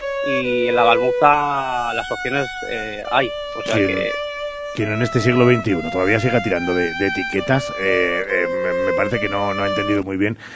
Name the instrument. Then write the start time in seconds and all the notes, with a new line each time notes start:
violin
0.00 C#5
0.43 B4
1.33 F#5
3.04 D5
4.78 E5
5.68 F5
6.54 G5
7.37 D5
8.28 C5
9.11 D5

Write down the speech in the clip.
y en la Balmuza las opciones eh, hay. O sea sí, que quien en este siglo XXI todavía siga tirando de, de etiquetas, eh, eh, me, parece que no, no ha entendido muy bien